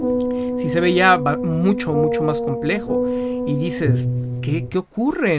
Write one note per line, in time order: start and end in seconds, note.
0.00 1.90 B3
1.91 2.86 A#3
2.87 3.82 B3
3.85 4.74 B2